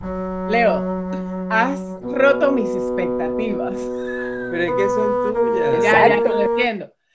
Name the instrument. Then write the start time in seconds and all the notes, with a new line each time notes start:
bassoon
0.02 F#3
2.00 B2
4.65 B3
5.33 A#3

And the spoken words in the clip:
Leo, has roto mis expectativas. Pero es que son tuyas. Ya, ya, lo entiendo.